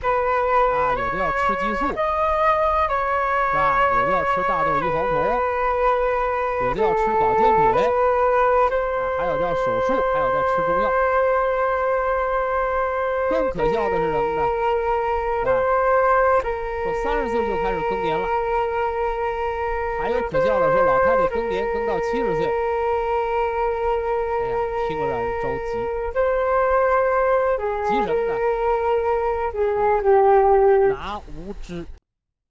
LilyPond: \new Staff \with { instrumentName = "flute" } { \time 4/4 \tempo 4 = 62 b'4 cis''4 dis''4 cis''4~ | cis''4 b'2 a'4 | b'4 c''2.~ | c''2 ais'2 |
c''4 ais'2.~ | ais'4 c''4 ais'2~ | ais'2. c''4~ | c''8 gis'8 ais'4. gis'8 g'4 | }